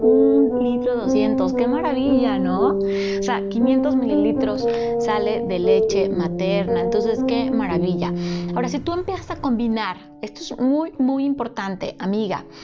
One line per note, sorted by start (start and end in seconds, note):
0.00 0.50 A3
0.50 1.01 B3
1.04 1.52 C4
1.52 2.03 B3
2.06 2.55 C4
2.55 3.58 G3
3.60 4.08 C4
4.08 4.34 D4
4.35 4.59 C4
4.59 5.62 A#3
5.63 5.88 A3
5.90 6.14 G3
6.14 6.65 F3
6.67 7.16 A#3
7.16 7.68 C4
7.69 8.72 F3